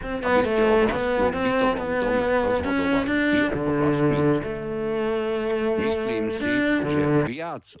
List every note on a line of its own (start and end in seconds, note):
0.02 0.22 C4
0.22 0.44 B3
0.44 0.88 A3
0.92 1.33 B3
1.33 1.77 C4
1.77 2.64 B3
2.64 3.07 C#4
3.07 3.51 D4
3.53 4.42 D3
4.43 6.40 A3
6.40 6.82 D4
6.82 7.26 D3